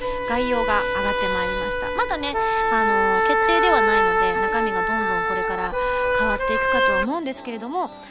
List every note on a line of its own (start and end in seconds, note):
0.00 2.33 B4
2.33 5.70 A4
5.72 6.38 B4
6.38 7.05 C5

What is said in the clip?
概要が上がってまいりました。まだね、あのー、決定ではないので中身がどんどんこれから変わっていくかとは思うんですけれども